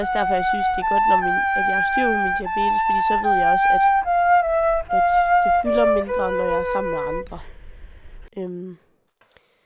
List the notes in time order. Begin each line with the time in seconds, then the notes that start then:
0.00 F#5
0.81 A5
1.21 G5
2.43 A5
3.23 G5
4.04 F5
4.42 E5
4.88 F5
5.64 D5
6.07 B4